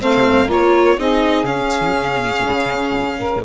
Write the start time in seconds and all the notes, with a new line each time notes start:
0.00 A3 C4 C5 F5
0.47 A#3 F4 A#4 C#5
0.98 C4 D#4 G#4 D#5
1.44 C#4 F5
2.45 C#3
3.18 A#4